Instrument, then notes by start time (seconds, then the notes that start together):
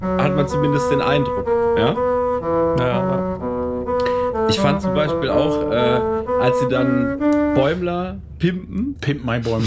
bassoon
0.01 F#3
0.48 B3
1.44 A#3
1.93 B3
2.40 E3
2.90 F#3
3.38 B2
3.85 B3
4.32 A3
4.55 G3
4.82 F#3
5.05 E3
5.27 D3
5.75 A3
6.25 B3
6.70 C#4
7.18 D4